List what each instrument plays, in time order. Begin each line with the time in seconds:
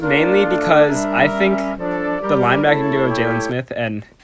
0.00 bassoon A#3, clarinet D4, oboe F4, flute D5
0.44 bassoon A3
0.87 bassoon G3, oboe A#4, flute E5
1.32 clarinet C#4
1.77 bassoon F3, clarinet D4, oboe A4, flute D5
2.20 bassoon G3, clarinet G4, oboe A#4
2.63 bassoon A3, clarinet E4, oboe A4, flute C#5
3.08 oboe G4